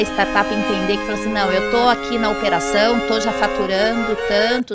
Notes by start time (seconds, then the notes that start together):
0.00 C4 D#4 D#5 G#5
0.91 G#3 C5
1.40 G#4 F#5
1.85 C#4 C#5 F5
3.24 C4
3.69 A#3 F#4 F#5
3.91 G#4 F5
4.16 A#4 F#5